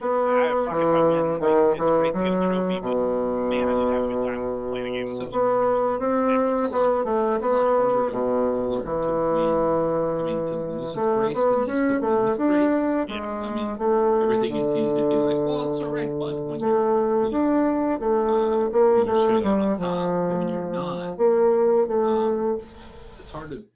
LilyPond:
\new Staff \with { instrumentName = "bassoon" } { \time 4/4 \tempo 4 = 85 b4 e4 dis8 e8 fis4 | b,2.~ b,8 b8~ | b8 c'4 b8 a8 b4 b,8~ | b,8 e2. a8 |
b8 cis'8 a8 d'4 gis4 a8~ | a8 d2. a8~ | a8 d'4 a4 ais8 a8 g8 | f2 ais4 a4 | }